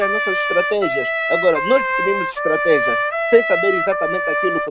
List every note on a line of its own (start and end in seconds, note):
0.00 0.77 D5
0.81 1.54 E5
1.54 2.32 C5
2.35 3.11 D5
3.11 3.89 E5
3.90 4.68 D5